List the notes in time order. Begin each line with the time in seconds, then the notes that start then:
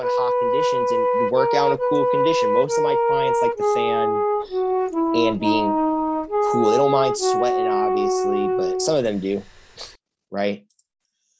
0.00 B4
1.31 A#4
1.77 B4
2.66 A#4
3.54 G#4
4.48 F#4
4.89 E4
5.36 D#4
6.27 G#4
7.16 F#4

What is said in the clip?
in hot conditions and work out in a cool condition, most of my clients like the fan and being cool. They don't mind sweating, obviously, but some of them do, right?